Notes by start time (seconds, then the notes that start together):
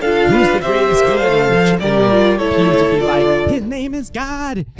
0.00 D4 F4 A4 F5
0.31 B4
0.60 C4 G4 C5 E5
0.92 A#3
1.17 A3 A4 F5
1.49 F3
1.79 G3 G4 A#4 D5
2.11 F4
2.37 A3 E4 A4 C#5
2.98 D3 F4 D5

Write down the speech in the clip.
who's the greatest good, and the and the pews would be like, his name is God.